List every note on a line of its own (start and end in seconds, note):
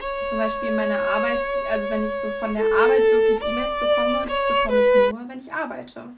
0.00 2.56 C#5
2.56 3.41 A4
3.41 4.26 D5
4.28 4.68 C#5
4.68 5.11 B4